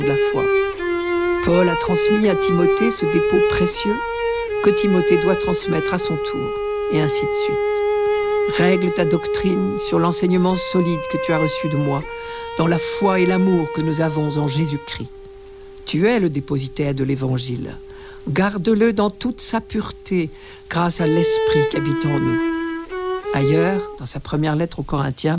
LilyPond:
\new Staff \with { instrumentName = "violin" } { \time 4/4 \tempo 4 = 80 gis'8 g'8 f'4 ais'8 gis'8 g'4 | gis'4 ais'4 gis'4. g'8 | gis'1~ | gis'2 c''2 |
ais'1 | g'1~ | g'1 | a'4 e'4. fis'8 gis'4 | }